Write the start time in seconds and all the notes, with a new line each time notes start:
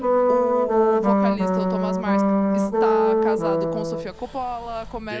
0.00 B3
0.67 A3
1.02 G3
1.38 F#3
2.04 G3
2.71 A3
3.37 E3